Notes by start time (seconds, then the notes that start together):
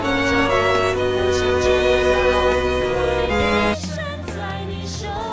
0.00 A#3 C#4 C#5 F#5
0.48 F#4 E5
0.93 B3 B4 D#5
2.83 A#3
3.28 G#3 G#4 F5